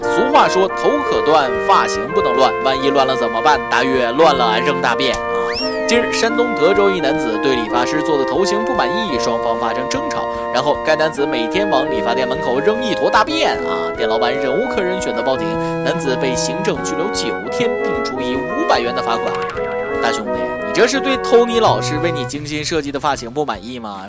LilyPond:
<<
  \new Staff \with { instrumentName = "trumpet" } { \time 4/4 \tempo 4 = 86 ais'8 c''8 d''4 dis''4 c''4 | d''2 c''4 d''4 | dis''4 f''4 g''8 gis''8 ais''4 | a''4 ais''2. |
g''8 gis''8 ais''4 gis''4 e''4 | fis''2 gis''2 | fis''4 e''4 dis''4 cis''4 | e''4 dis''4 cis''4 b'4 | }
  \new Staff \with { instrumentName = "horn" } { \time 4/4 f'4 ais'2 c''4~ | c''8 ais'4. a'4 ais'4 | a'4 ais'2 c''4~ | c''4 d''2. |
ais'2 c''4 gis'4 | cis''4 b'2. | ais'4 gis'4 fis'8 gis'8 ais'4 | gis'4 fis'8 gis'8 ais'4 b'4 | }
  \new Staff \with { instrumentName = "trombone" } { \time 4/4 d'8 dis'8 f'4 g'4 f'4~ | f'1 | dis'4 f'4 dis'8 f'8 g'4 | f'1 |
dis'2. e'4~ | e'4 dis'4 e'4 dis'4 | cis'4 b8 cis'8 dis'8 f'8 fis'4 | b8 cis'8 dis'8 e'8 fis'2 | }
  \new Staff \with { instrumentName = "tuba" } { \time 4/4 ais4. a8 g4 a4 | ais2 f4 ais4 | c'4 d'4 dis'4 e'4 | f'4 ais2. |
dis'4 g4 gis4 cis'8 b8 | a4 b4 e2 | fis4 gis8 ais8 b4 fis4 | gis8 ais8 b4 fis4 b,4 | }
>>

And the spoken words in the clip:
俗话说：头可断，发型不能乱。万一乱了怎么办？大约乱了，扔大便啊！近日，山东德州一男子对理发师做的头型不满意，双方发生争吵，然后该男子每天往理发店门口扔一坨大便啊！店老板忍无可忍，选择报警，男子被行政拘留九天，并处以五百元的罚款。大兄弟，你这是对托尼老师为你精心设计的发型不满意吗？